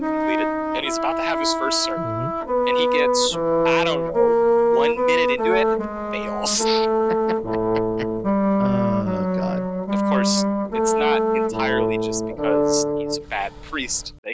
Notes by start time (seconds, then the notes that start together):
0.00 D#4
0.83 E4
2.46 B3
3.30 E3
4.13 A#3
4.94 B3
5.37 A3
5.77 G#3
6.57 A3
7.43 A2
8.23 G3
9.04 F#3
9.86 G3
10.70 A3
11.50 A2
12.36 D3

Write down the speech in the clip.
completed and he's about to have his first sermon Mhm. and he gets I don't know, 1 minute into it and then bails. Oh God. of course, it's not entirely just because he's a bad priest that